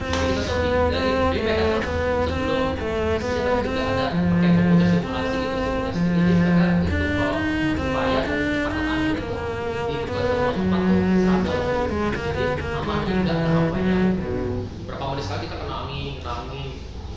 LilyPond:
\new Staff \with { instrumentName = "cello" } { \time 4/4 \tempo 4 = 131 c'4 b4 c'4 a4 | b4 c'4 a4 b4 | c'4 f2 c'4~ | c'4 f2 d'4 |
dis'4 c'4 d'4 dis'4 | ais2 b4 fis4~ | fis4 b4 gis8 ais8 b8 ais8 | gis8 fis8 e4 fis4 b,4 | }